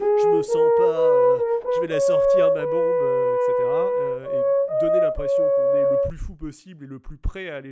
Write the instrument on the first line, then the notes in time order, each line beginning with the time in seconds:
horn
0.00 G#4
0.48 A#4
0.95 B4
1.38 A#4
1.64 B4
1.90 C#5
2.58 B4
4.23 C#5
4.68 D#5
5.16 C#5